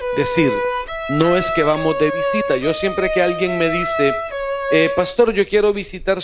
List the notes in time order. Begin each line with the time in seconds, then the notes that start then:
0.00 B4
0.87 E5
1.75 C#5
2.61 D#5
3.46 E5
4.31 C#5